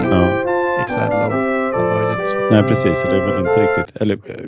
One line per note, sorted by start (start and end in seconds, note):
0.00 0.44 E4
0.00 0.45 G4
0.00 0.86 C5
0.00 0.45 G5
0.44 0.87 F4
0.44 0.88 F4
0.44 0.87 A5
0.87 1.31 B3
0.87 1.30 D4
0.87 1.30 D5
0.87 1.08 G5
1.10 1.29 F5
1.29 1.74 C4
1.29 1.72 G4
1.29 2.16 C5
1.29 1.72 E5
1.72 2.16 F3
1.72 2.15 A4
1.72 2.57 D5
2.16 2.58 G3
2.16 3.46 G4
2.16 2.59 B4
2.58 3.01 C3
2.58 3.85 C5
2.58 3.43 E5
3.05 3.22 C4
3.22 3.43 B3
3.43 3.85 A3
3.43 3.85 A4
3.43 3.85 F5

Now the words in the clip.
Mm. Excel och allt möjligt. Så nej precis, så det är väl inte riktigt, eller eh,